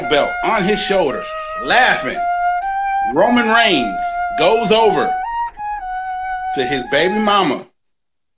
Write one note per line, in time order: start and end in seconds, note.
0.01 0.50 F5
0.50 1.03 F#5
1.07 2.12 D#5
2.13 2.60 F5
2.60 3.13 G5
3.15 3.67 G#5
3.69 4.74 F5
4.75 5.23 F#5
5.23 5.50 A#5
5.56 5.79 G#5
5.79 6.84 F#5
6.84 7.37 G#5